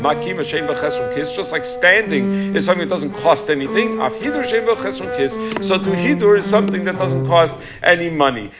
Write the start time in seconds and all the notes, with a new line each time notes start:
0.00 A#3
0.53 B3
2.02 G3
3.11 G#3
3.67 A3
4.23 B3
4.73 C4
5.04 B3
5.30 A3
5.57 G3
5.85 F3
6.41 G3
6.95 C3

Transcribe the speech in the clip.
Makim Hashem b'chesron kis. Just like standing is something that doesn't cost anything. Af hidur Hashem b'chesron kiss. So to hidur is something that doesn't cost any money.